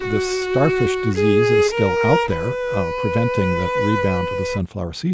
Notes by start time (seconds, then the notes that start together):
0.00 F#4
1.15 G#4
1.70 A#4
2.29 B4